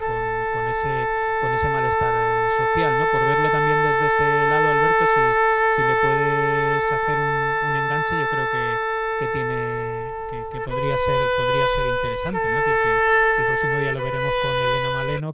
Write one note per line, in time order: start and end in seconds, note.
0.00 10.68 A4
10.69 12.33 B4
12.33 13.97 A4
13.97 15.20 B4